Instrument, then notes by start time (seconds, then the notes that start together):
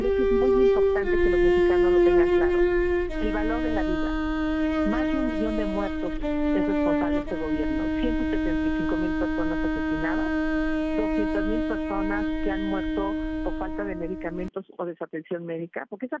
viola
0.00 G4
1.03 F4
3.08 D#4
6.21 D4
7.26 D#4